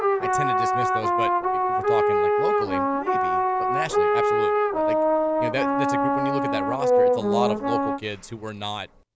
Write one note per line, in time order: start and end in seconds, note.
0.00 0.21 G4
0.21 1.02 F#4
1.02 1.43 F4
1.43 1.83 F#4
1.83 2.65 G#4
2.66 3.06 C#4
3.06 3.88 F#4
3.92 4.73 G#4
4.73 5.55 D#4
5.55 6.78 C#4
6.78 7.19 B3
7.19 7.60 G#3
7.60 8.01 C#4